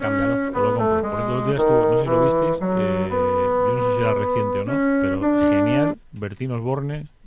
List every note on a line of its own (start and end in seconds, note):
0.00 0.52 C#4
0.53 0.78 B3
0.78 1.02 A3
1.02 1.53 G#3
1.56 2.05 D#3
2.05 2.56 E3
2.60 3.08 F#3
3.08 4.64 B3
4.66 5.17 C#4
5.20 5.94 D4